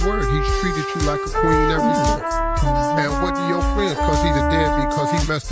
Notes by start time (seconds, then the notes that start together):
0.00 G4
1.33 A4
1.75 D4
2.19 E4
2.63 D4
3.07 C#4
3.96 D4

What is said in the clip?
word. He's treated you like a queen ever since. And what do your friends? Because he's a deadbeat, because he messed